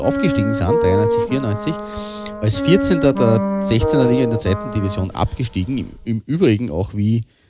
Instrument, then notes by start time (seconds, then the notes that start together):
bassoon
0.00 C#4
0.66 A#3
1.27 G#3
2.51 C#4
3.14 G3
3.78 D#3
4.43 G#3